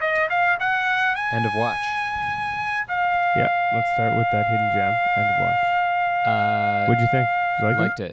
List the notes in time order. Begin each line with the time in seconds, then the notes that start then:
0.00 D#5
0.29 F5
0.59 F#5
1.15 G#5
2.88 F5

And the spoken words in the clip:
End of watch. Yeah. Let's start with that hidden gem. End of watch. Uh, What'd you think? Did you like liked it?